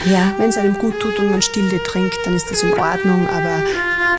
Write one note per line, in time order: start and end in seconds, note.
0.00 0.91 G4
0.91 1.37 G#4
1.37 2.53 A#4
2.53 2.77 G#4
2.79 3.72 G4
3.74 4.18 F4